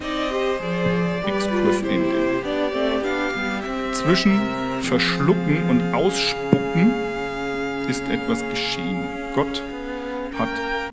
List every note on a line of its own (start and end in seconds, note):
0.00 0.60 C4
0.00 0.30 D#4
0.00 0.32 D5
0.00 0.61 D#5
0.30 0.58 G4
0.30 1.22 C5
0.58 1.22 F3
0.58 1.19 G#4
0.58 1.83 D5
1.22 1.83 G3
1.22 1.51 G4
1.22 1.82 B4
1.51 1.80 F4
1.80 2.42 C3
1.80 2.41 E4
1.80 4.24 G4
1.80 2.44 C5
2.42 2.72 B3
2.42 2.71 D4
2.42 3.03 D5
2.71 3.01 A3
2.71 3.01 C4
3.01 3.31 B3
3.01 3.33 D4
3.01 3.61 F5
3.34 3.65 G3
3.34 3.63 B3
3.61 6.05 C4
3.61 4.24 C4
3.61 4.82 E5
4.24 4.83 C3
4.24 4.86 A#4
4.83 6.05 F3
4.83 10.31 G#4
4.83 10.31 F5
6.06 9.09 C#3
6.06 10.90 C#4
9.09 9.69 C#4
9.70 10.31 B3
10.31 10.90 A#3
10.31 10.90 A#4
10.31 10.90 G5